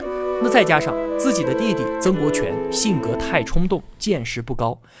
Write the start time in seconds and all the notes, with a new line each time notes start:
0.00 B3 F#4 B4 D5
0.38 A3
0.72 G#3 E4 E5
1.08 D5
1.42 A3 C5
1.75 A4
2.11 E3 D4 G#4 B4
2.46 C4 A4
2.80 A2 E4